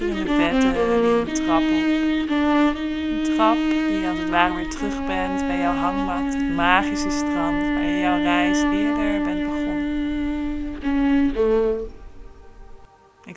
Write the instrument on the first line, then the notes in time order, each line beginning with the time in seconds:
viola
0.00 F4
0.12 D#4
0.27 D4
0.49 C4
0.75 A#3
1.27 D#4
2.28 D4
2.75 D#4
4.78 C#4
6.77 D4
10.82 C#4
11.35 A3